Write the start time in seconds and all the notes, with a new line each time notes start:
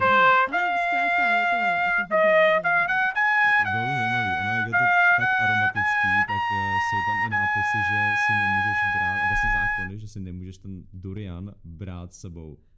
0.00 C5
0.51 F5
2.10 D#5
2.63 F5
2.87 F#5
3.14 G#5
3.65 F#5
4.71 F5
5.19 F#5
5.74 G#5
6.27 A#5
7.30 G#5